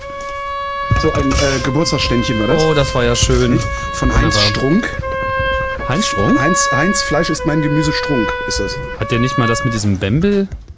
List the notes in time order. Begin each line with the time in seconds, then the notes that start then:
0.00 C#5
1.59 C5
3.40 C#5
5.01 C5
5.78 C#5
7.38 B4
8.99 C#5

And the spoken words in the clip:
So ein äh, Geburtstagsständchen war das. Oh, das war ja schön. Von Heinz Wunderbar. Strunk. Heinz Strunk? Heinz, Heinz Fleisch ist mein Gemüse Strunk, ist das. Hat der nicht mal das mit diesem Bembel?